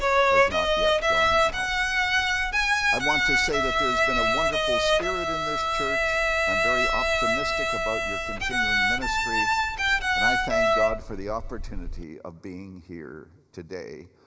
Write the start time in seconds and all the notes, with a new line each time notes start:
0.00 C#5
0.51 D#5
1.01 E5
1.52 F#5
2.52 G#5
3.00 F#5
3.52 E5
4.52 D#5
5.02 E5
8.40 G5
8.50 F#5
9.01 A5
9.78 G5
10.00 F#5
10.49 E5